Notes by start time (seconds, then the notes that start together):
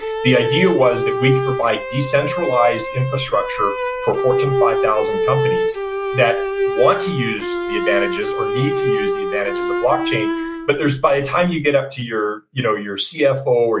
0.00 A4
0.81 G4
1.65 C5
3.33 B4
4.13 G4
4.94 A4
5.74 G4
7.39 F4
8.22 G4
9.45 F4
9.90 E4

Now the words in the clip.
The idea was that we could provide decentralized infrastructure for Fortune 5000 companies that want to use the advantages or need to use the advantages of blockchain but there's by the time you get up to your you know your cfo or